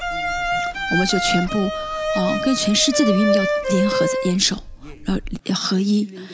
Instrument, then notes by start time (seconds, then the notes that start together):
violin
0.00 F5
0.74 G5
1.09 F5
1.48 D#5
2.91 D5
3.63 C5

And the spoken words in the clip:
我们就全部啊跟全世界的渔民要联合在联手，然后要合一